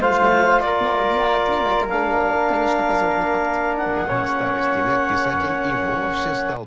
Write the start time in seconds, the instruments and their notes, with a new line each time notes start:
0.00 cello A3, trombone F4, flute C5, clarinet F5
0.60 cello A#3, flute A#4, clarinet D5
1.89 trombone D4, clarinet F5
3.77 clarinet F#5
4.07 trombone C#4, flute C#5